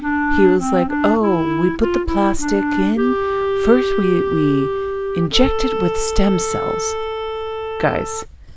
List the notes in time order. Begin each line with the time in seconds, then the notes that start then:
0.00 D4
0.58 C4
0.87 D4
1.20 E4
1.79 F4
2.05 E4
2.38 D4
2.94 G4
5.30 A4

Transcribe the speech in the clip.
he was like, "Oh, we put the plastic in. First we we inject it with stem cells." Guys,